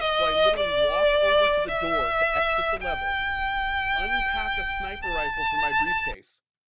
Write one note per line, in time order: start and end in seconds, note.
0.00 0.56 D#5
0.56 1.67 D5
1.68 2.79 E5
2.80 5.01 G5
5.01 6.12 A5